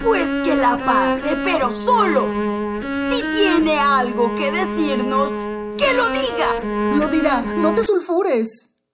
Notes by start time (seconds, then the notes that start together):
0.00 C#4
0.79 C4
1.20 C#4
1.61 G#3
2.82 C#4
3.20 D#4
3.61 G#3
5.85 C#4
6.04 C4
6.24 A#3
6.61 G#3
7.04 C#4
7.42 G#3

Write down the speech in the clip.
Pues que la pase, pero solo. Si tiene algo que decirnos, que lo diga. Lo dirá, no te sulfures.